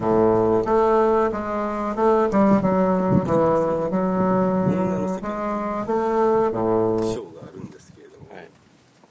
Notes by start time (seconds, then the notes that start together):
0.00 A2
0.65 A3
1.32 G#3
1.95 A3
2.32 G3
2.61 F#3
3.25 E3
3.90 F#3
5.21 G#3
5.86 A3
6.51 A2